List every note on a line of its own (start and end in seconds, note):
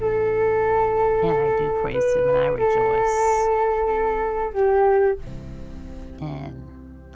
0.00 1.92 A4
1.92 2.58 B4
2.58 4.53 A4
4.53 5.18 G4